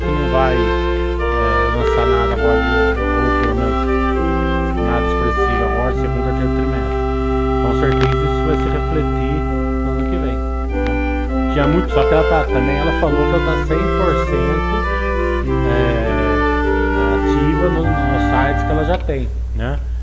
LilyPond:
<<
  \new Staff \with { instrumentName = "oboe" } { \time 4/4 \tempo 4 = 101 c''2 d''4 e''4 | f''4 d''4 e''8 d''8 c''4 | d''2 e''2~ | e''1~ |
e''2 g''4 e''4 | f''4 g''4 f''4 e''4 | d''2 c''4 d''4 | ais'4 a'4 g'2 | }
  \new Staff \with { instrumentName = "violin" } { \time 4/4 a'2 ais'2 | a'4 g'2. | a'4 g'2.~ | g'1~ |
g'1 | c''4 b'4 a'8 b'8 c''4~ | c''8 a'8 b'4 g'4 a'4~ | a'8 g'4 fis'8 d'2 | }
  \new Staff \with { instrumentName = "clarinet" } { \time 4/4 f'2. g'4 | c'4 d'4 c'2~ | c'4 b4 c'2~ | c'1~ |
c'2 d'4 c'8 d'8 | a'4 d'8 e'8 f'4 g'4 | a'4 g'8 f'8 e'4 d'4~ | d'4.~ d'16 c'16 ais2 | }
  \new Staff \with { instrumentName = "tuba" } { \time 4/4 f2 ais4 a8 g8 | a4 b4 c'4 e4 | f4 g4 c2~ | c1 |
c'2 b4 c'8 b8 | a4 g4 d4 e4 | f4 g4 c4 fis4 | g4 d4 g,2 | }
>>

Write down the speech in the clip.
que não vai é, lançar nada agora, ou pelo menos nada expressivo agora, segundo ou terceiro trimestre. Com certeza isso vai se refletir no ano que vem. Né? Tinha muito, só que ela tá, também ela falou que ela está 100% é, é, ativa nos no sites que ela já tem. Né?